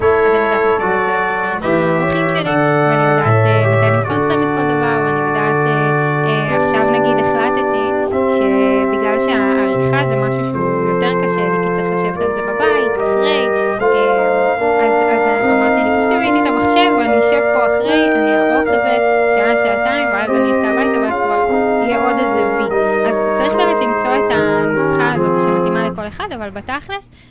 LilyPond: <<
  \new Staff \with { instrumentName = "trumpet" } { \time 4/4 \tempo 4 = 74 cis''4 d''4 e''4 fis''4 | e''4 d''2.~ | d''2 e''2~ | e''4 c''2 d''4 |
dis''4 f''2.~ | f''2 g''4 f''4~ | f''4 dis''4 f''2 | dis''8 cis''8 c''4 ais'4 gis'4 | }
  \new Staff \with { instrumentName = "horn" } { \time 4/4 a'2 b'8 cis''8 d''4 | cis''4 a'2. | g'1~ | g'4 a'2 ais'4~ |
ais'4 c''4 ais'4. a'8 | ais'4 d''4 dis''4 d''4~ | d''4 c''8 ais'8 gis'4 ais'4~ | ais'4. gis'4 g'8 f'4 | }
  \new Staff \with { instrumentName = "trombone" } { \time 4/4 e'4 fis'4 g'4 a'4~ | a'8 g'8 fis'2. | d'2 c'2~ | c'2 f'2 |
g'4 f'8 dis'8 d'4 dis'4 | f'4 ais'2.~ | ais'4 g'4 f'8 dis'8 cis'4 | dis'2~ dis'8 cis'8 c'4 | }
  \new Staff \with { instrumentName = "tuba" } { \time 4/4 a4 fis4 e4 d4 | a,4 d2. | b2 c'2 | c4 f2 ais8 a8 |
g4 a4 ais4 c'4 | d'4 ais4 dis'4 ais4~ | ais4 c'4 cis'8 c'8 ais8 gis8 | g4 gis4 dis4 f4 | }
>>